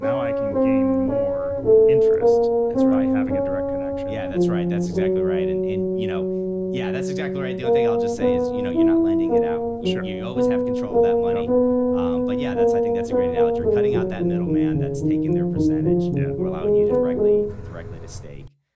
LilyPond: \new Staff \with { instrumentName = "tuba" } { \time 4/4 \tempo 4 = 110 cis'4 c'4 cis'4 a4 | ais4 c'4 cis'2 | f4 fis2.~ | fis2 ais4 b4 |
e'4 ais4 fis4 b4 | ais4 b2 ais4 | b8 ais8 gis8 fis8 f8 dis8 cis8 dis8 | f8 dis8 f8 cis8 fis8 gis8 b8 gis8 | }